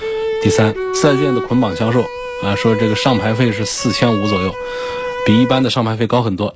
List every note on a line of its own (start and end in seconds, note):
0.00 0.75 A4
0.75 1.48 F#4
1.48 3.73 B4
3.76 4.51 C#5
4.51 5.63 B4